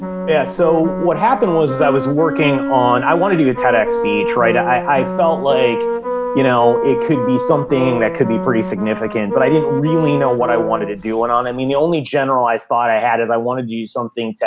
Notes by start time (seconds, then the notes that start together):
0.00 F#3
0.57 F3
0.81 F#3
1.10 G#3
1.66 C4
2.15 C#4
3.54 B3
3.83 A#3
4.38 F3
4.94 F#3
5.46 A#3
6.01 B3
6.57 A#3
7.11 B3
7.68 E3
8.21 F#3
8.75 G#3
9.28 A#3
9.83 B3
10.39 E3